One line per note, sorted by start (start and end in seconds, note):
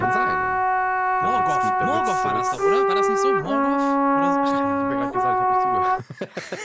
0.00 2.57 F#4
2.58 3.43 G4
3.44 5.14 C#4
5.14 5.99 F#4